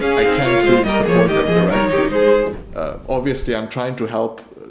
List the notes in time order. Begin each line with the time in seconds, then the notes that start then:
0.00 C#4 G#4 F5
0.22 C4 D#4
0.42 A#3 F4 C#5
0.62 G#3 C5
0.83 G3 A#3 A#4 D#5
1.03 F3 G#4 C#5
1.27 D#3 G4 D#5
1.46 F3 G#4
1.67 G3 D#4 A#4 C#5
1.89 D#3 G4
2.10 G#3 G#4 C5